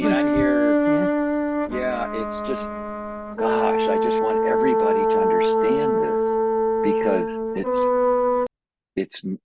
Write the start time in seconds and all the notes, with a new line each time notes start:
0.00 D4
1.70 G#3
3.36 A3
7.62 B3